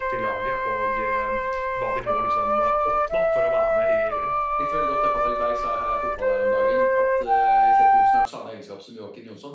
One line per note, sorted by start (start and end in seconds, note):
0.00 2.02 C5
2.05 3.08 D5
3.09 4.10 E5
4.10 6.17 D5
6.20 7.24 C5
7.24 8.25 G5